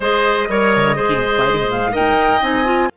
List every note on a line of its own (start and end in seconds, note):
0.00 0.47 G#3
0.00 0.49 G#4
0.00 0.48 C5
0.00 1.70 D#5
0.48 0.96 G3
0.48 0.95 A#4
0.48 0.96 C#5
0.95 1.94 G#3
0.95 1.92 G#4
0.95 1.91 C5
1.71 1.95 F5
1.91 2.41 D#4
1.91 2.40 A#4
1.91 2.88 D#5
1.91 2.43 G5
2.41 2.90 C4
2.41 2.65 D#4
2.41 2.90 G#5
2.65 2.89 F4